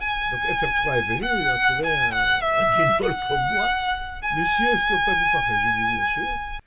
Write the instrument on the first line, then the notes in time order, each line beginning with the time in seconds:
violin
0.00 G#5
1.22 F#5
1.83 G#5
2.11 F#5
2.41 E5
3.02 F#5
4.21 G#5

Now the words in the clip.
Donc FR3 est venu, il a trouvé un, guignol comme moi. Monsieur, est-ce qu'on peut vous parler? J'ai dit bien sûr.